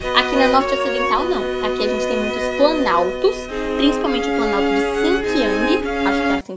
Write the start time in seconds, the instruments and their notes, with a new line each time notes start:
0.00 cello B3, viola F#4, violin B4 D#5
0.59 cello A#3, violin C#5
1.14 cello B3, violin B4 D#5
3.48 cello C4, viola D#4, violin G#4
4.06 cello C#4, viola C#4, violin F5
4.93 violin F#5
5.23 cello C4, viola D#4, violin G#5
5.80 viola C#4, cello C#4, violin F5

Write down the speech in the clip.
Aqui na norte-ocidental, não. Aqui a gente tem muitos planaltos, principalmente o planalto de Xinjiang, acho que é assim